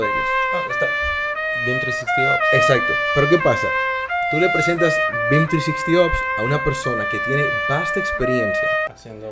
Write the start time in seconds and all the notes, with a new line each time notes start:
0.01 C5
0.68 D5
1.35 D#5
2.06 F5
2.40 D#5
2.73 D5
3.39 C5
4.08 F5
4.77 D#5
5.12 D5
5.48 C5
6.83 D5
8.20 D#5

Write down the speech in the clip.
de ellos. Ah, está. BIM 360 Ops. Exacto. Pero ¿qué pasa? Tú le presentas BIM 360 Ops a una persona que tiene vasta experiencia Haciendo